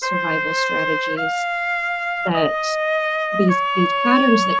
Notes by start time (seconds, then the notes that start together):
0.02 C5
1.16 F5
2.33 D#5
3.49 C#5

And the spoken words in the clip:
survival strategies that these these patterns that